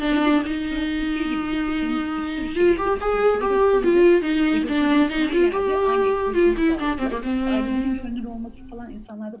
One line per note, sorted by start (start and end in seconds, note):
0.00 0.42 D4
0.45 2.55 D#4
2.55 2.77 F4
2.77 2.98 G4
3.01 3.40 G#4
3.40 3.82 G4
3.83 4.21 F4
4.21 4.64 D#4
4.68 5.09 D4
5.09 5.30 D#4
5.32 5.51 F4
5.51 6.34 G4
6.34 6.55 F4
6.57 6.78 E4
6.79 6.98 D4
6.98 7.09 C4
7.11 7.21 A#3
7.22 8.07 C4